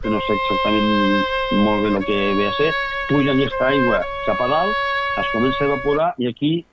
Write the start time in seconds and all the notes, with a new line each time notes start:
0.03 C5
2.00 C#5
3.50 C5
4.00 C#5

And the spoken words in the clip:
que no sé exactament molt bé el que ve a ser, puja aquesta aigua cap a dalt es comença a evaporar i aquí,